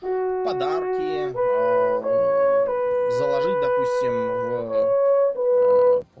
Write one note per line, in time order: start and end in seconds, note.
0.02 1.34 F#4
1.34 2.01 B4
2.02 2.66 C#5
2.66 4.66 B4
4.67 5.33 C#5
5.35 6.02 B4